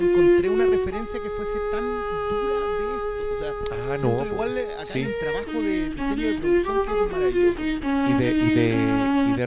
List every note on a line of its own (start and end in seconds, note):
0.00 0.43 F4
0.43 0.89 F#4
0.91 5.02 G#4
5.02 5.47 A#4
5.47 5.93 D#4
5.98 6.17 C#4
6.17 6.40 D#4
6.42 6.64 F4
6.64 6.87 G4
6.87 7.10 G#4
7.11 7.32 F#4
7.32 7.55 F4
7.57 7.80 D#4
7.82 8.22 C#4
8.22 8.68 D#4
8.71 9.38 C#4